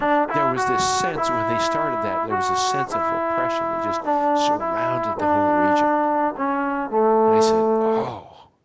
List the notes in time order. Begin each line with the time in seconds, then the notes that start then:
0.00 D4
0.29 E4
0.56 F#4
1.17 E4
2.29 F#4
2.90 E4
4.04 D4
4.59 E4
5.19 D4
6.37 C#4
6.89 A3